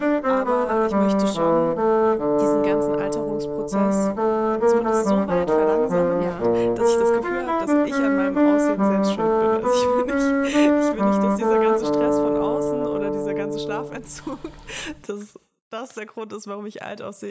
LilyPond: \new Staff \with { instrumentName = "bassoon" } { \time 4/4 \tempo 4 = 137 d'8 c'8 b8 a8 g4 e4 | a4 d2.~ | d8 g4 a4 ais8 a8 g8 | f8 dis4 f4 ais,4 ais8~ |
ais8 f'8 e'8 d'8 cis'4 d'4 | g4 a4 b4 cis'4 | d'4 g4 a4 d4~ | d1 | }